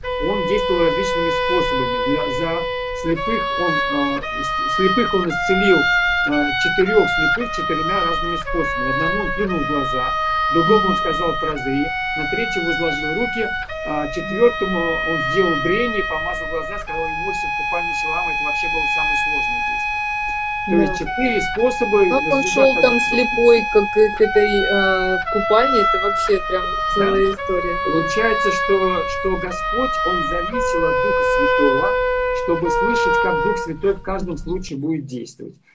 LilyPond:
\new Staff \with { instrumentName = "oboe" } { \time 4/4 \tempo 4 = 57 b'2. cis''4 | dis''4 f''4 fis''8 f''8 dis''4 | cis''4 dis''2 fis''4~ | fis''4 dis''2. |
gis''1 | fis''8 gis''2~ gis''8 fis''4 | e''4 dis''4 cis''2 | dis''4 b'2 ais'4 | }